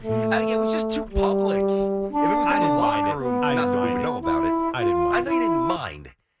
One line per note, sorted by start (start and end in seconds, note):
0.00 1.05 A3
1.07 2.11 G3
2.11 3.16 D4
3.17 4.20 B3
4.20 4.73 E4
4.75 5.23 F4
5.23 5.76 E4